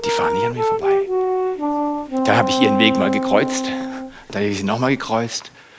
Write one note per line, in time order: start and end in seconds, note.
0.00 0.52 A#4
0.55 0.79 A4
0.79 1.04 G4
1.04 1.56 F#4
1.56 2.07 D4
2.07 4.14 C4